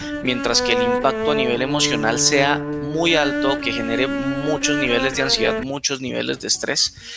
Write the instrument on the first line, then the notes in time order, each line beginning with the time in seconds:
cello
0.00 D4
0.26 C#4
0.51 B3
1.01 A3
1.55 D3
3.09 D4
3.60 C#4
4.62 D4
4.87 C4
5.13 A#3
5.37 A3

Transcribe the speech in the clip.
mientras que el impacto a nivel emocional sea muy alto, que genere muchos niveles de ansiedad, muchos niveles de estrés